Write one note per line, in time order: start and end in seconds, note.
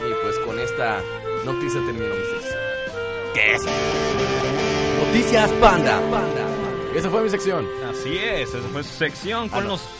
0.00 0.48 A4
0.48 1.21 A#4
1.22 1.46 A4
1.46 1.95 F4
1.95 2.41 A#4
2.41 2.90 C5
2.92 3.41 A#4
3.44 8.81 G4